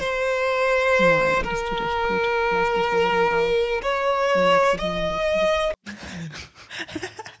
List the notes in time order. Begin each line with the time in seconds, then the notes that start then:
0.00 C5
1.43 A#4
3.82 C#5
4.78 D#5